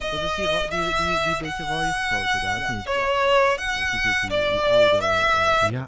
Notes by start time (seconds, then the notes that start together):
0.00 D#5
0.70 E5
1.44 F#5
2.86 C#5
3.57 F#5
4.30 D5
5.00 E5